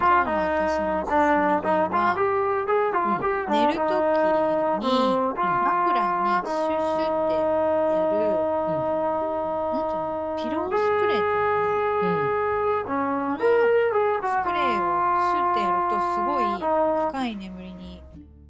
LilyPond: \new Staff \with { instrumentName = "trombone" } { \time 4/4 \tempo 4 = 112 f'8 dis'4. d'4 dis'8 f'8 | g'4 gis'8 f'8 g'8 d'8 dis'4~ | dis'4 c'4 f'2 | dis'1~ |
dis'1 | gis'1 | cis'4 ais'4 gis'8 fis'8 f'4~ | f'2. dis'4 | }